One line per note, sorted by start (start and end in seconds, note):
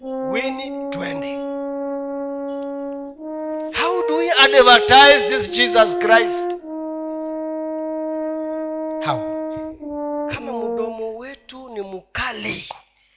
0.00 0.56 C4
0.56 3.15 C#4
3.16 3.73 D#4
3.74 4.31 A#4
4.31 5.47 G#4
5.47 6.58 F4
6.58 9.76 D#4
9.79 10.37 D4
10.38 10.96 A#3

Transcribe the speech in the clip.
Wini twende. How do we advertise this jesus christ how? Kama mdomo wetu ni mkali.